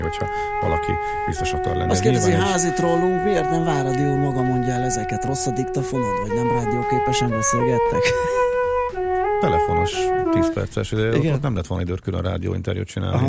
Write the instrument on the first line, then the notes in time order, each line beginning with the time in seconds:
flute
0.00 G#4
1.33 F#4
5.93 B4
6.28 A#4
6.61 G#4
7.30 C#5
7.59 A#4
7.92 B4
8.92 F#4
9.23 G#4
9.92 F#4
10.24 E4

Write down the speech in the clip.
hogyha valaki biztos akar lenni. Azt kérdezi házit rólunk, miért nem Váradi úr maga mondja el ezeket? Rossz a diktafonod, vagy nem rádióképesen beszélgettek? telefonos 10 perces, de ott, ott nem lett volna időt külön rádióinterjút csinálni.